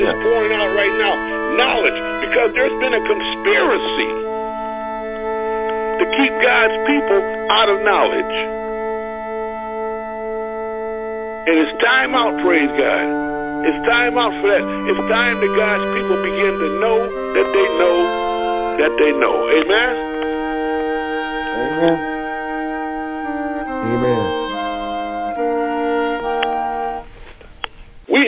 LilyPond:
<<
  \new Staff \with { instrumentName = "flute" } { \time 4/4 \tempo 4 = 71 cis''4. d''8 e''4 cis''4~ | cis''4 e''2.~ | e''1~ | e''2~ e''16 fis''4.~ fis''16~ |
fis''4~ fis''16 d''2~ d''8.~ | d''16 dis''4 f''4 d''4 g''8.~ | g''1~ | g''4 f''2 g''4 | }
  \new Staff \with { instrumentName = "oboe" } { \time 4/4 a'2 b'4 a'4~ | a'1~ | a'1~ | a'1~ |
a'4~ a'16 b'2~ b'8.~ | b'16 c''2 ais'4.~ ais'16~ | ais'1 | c''2 ais'2 | }
  \new Staff \with { instrumentName = "clarinet" } { \time 4/4 e'1~ | e'4 cis'2.~ | cis'1~ | cis'2~ cis'16 d'4.~ d'16~ |
d'2~ d'16 g'4.~ g'16~ | g'4~ g'16 f'2 dis'8.~ | dis'1~ | dis'2 d'4 ais4 | }
  \new Staff \with { instrumentName = "bassoon" } { \time 4/4 a,4 a4 gis4 a4~ | a1~ | a1~ | a2~ a16 d4.~ d16~ |
d4~ d16 g2~ g8.~ | g16 c'8 ais8 a4 ais4 dis8.~ | dis2 dis'4. d'8 | c'8 ais8 gis4 ais4 dis4 | }
>>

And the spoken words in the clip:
Yeah. is pouring out right now, knowledge, because there's been a conspiracy to keep God's people out of knowledge. And it's time out, praise God. It's time out for that. It's time that God's people begin to know that they know that they know. Amen? Amen. Amen. We